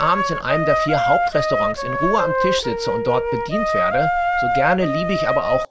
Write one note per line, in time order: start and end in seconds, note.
0.00 0.42 C#5
0.46 0.87 D#5
0.87 1.31 F5
1.32 1.75 D#5
1.75 2.17 C#5
2.17 2.60 C5
2.62 3.49 A#4
3.49 3.90 D#5
3.90 4.77 F5
4.78 5.65 D#5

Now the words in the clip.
abends in einem der vier Hauptrestaurants in Ruhe am Tisch sitze und dort bedient werde, so gerne liebe ich aber auch